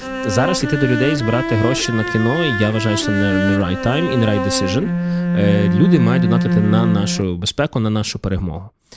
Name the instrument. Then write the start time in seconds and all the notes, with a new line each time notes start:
cello
0.00 C4
0.62 D4
1.19 E4
1.81 F4
2.72 E4
3.02 D4
3.61 C4
4.83 F3